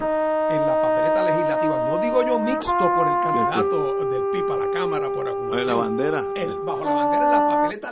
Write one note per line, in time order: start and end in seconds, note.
0.00 2.64 D#4
2.66 3.53 F4
3.53 6.83 G4
6.83 7.71 D4